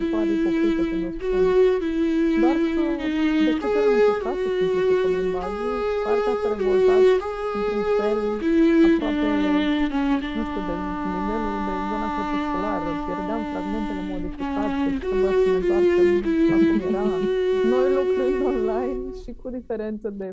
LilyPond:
\new Staff \with { instrumentName = "viola" } { \time 4/4 \tempo 4 = 100 e'2 fis'4 e'4~ | e'4 dis'4 gis'4 fis'4~ | fis'4 gis'2 fis'4 | gis'2 e'4 d'4~ |
d'8 cis'8 d'2.~ | d'1 | cis'4 fis'4 f'4 e'4 | fis'1 | }